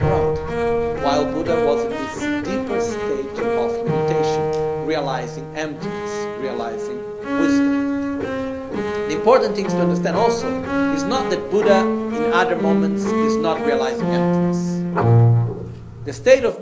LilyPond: \new Staff \with { instrumentName = "double bass" } { \time 4/4 \tempo 4 = 124 dis4 ais4 c'4 ais4 | dis'8 d'8 c'8 ais8 gis4 ais4 | dis1 | gis2. cis'4~ |
cis'4 c'4 gis2 | f4 ais8 c'8 cis'4 gis4 | a4 ais4 g4 a4 | ais4 f2 ais,4 | }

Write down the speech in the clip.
around, while Buddha was in this deeper state of meditation, realizing emptiness, realizing wisdom. The important things to understand also is not that Buddha in other moments is not realizing emptiness. The state of